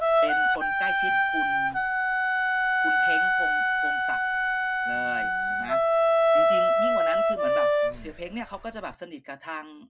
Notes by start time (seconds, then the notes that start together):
0.00 E5
0.28 F#5
0.59 G5
1.73 F#5
5.68 E5
7.36 D5